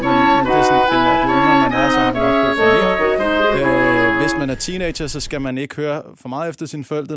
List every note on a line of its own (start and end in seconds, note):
0.00 0.44 C#4
0.00 0.42 E4
0.00 0.43 C#5
0.00 0.46 A5
0.43 0.88 D#4
0.43 0.85 F#4
0.43 1.27 B4
0.43 0.87 F#5
0.87 1.70 E4
0.87 1.28 E4
0.87 1.27 G#5
1.27 1.70 C#4
1.27 1.69 C#5
1.27 1.69 A5
1.69 2.15 C4
1.69 2.12 D#4
1.69 2.12 D#5
1.69 1.90 G#5
1.91 2.12 F#5
2.13 2.56 C#4
2.13 2.56 G#4
2.13 3.18 C#5
2.13 2.55 E5
2.56 2.77 A3
2.56 2.99 A4
2.56 3.58 D#5
2.79 2.97 F#3
2.97 3.17 D#3
2.97 3.20 F#4
3.17 3.57 G#3
3.17 3.40 D#4
3.17 3.60 C5
3.40 3.49 G#4
3.49 3.60 F#4
3.57 4.41 C#3
3.57 4.45 E4
3.57 4.43 C#5
3.63 4.47 G#4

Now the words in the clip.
men, men det er sådan primært, jo yngre man er, så har man nok brug for mere. Øh, hvis man er teenager, så skal man ikke høre for meget efter sine forældre,